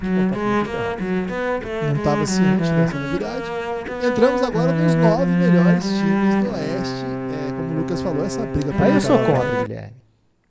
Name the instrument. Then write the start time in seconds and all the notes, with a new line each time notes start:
cello
0.01 F#3
0.33 G#3
0.65 A#3
0.99 F#3
1.28 B3
1.63 A3
1.95 G#3
2.27 F#3
2.58 E3
2.91 C#4
3.21 A#3
3.87 B3
4.53 E3
5.17 F3
5.81 G3
6.46 C3
8.70 G3
9.03 A3
9.36 B3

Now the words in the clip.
que contar com muitas derrotas. Não estava ciente dessa novidade. Entramos agora nos nove melhores times do Oeste. É, como o Lucas falou, essa briga pela Aí eu sou contra, vaga. Guilherme.